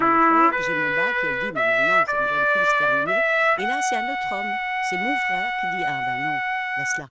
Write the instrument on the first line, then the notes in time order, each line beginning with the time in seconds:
trumpet
0.00 E4
0.51 B4
1.55 E5
2.07 D5
3.06 E5
3.58 F#5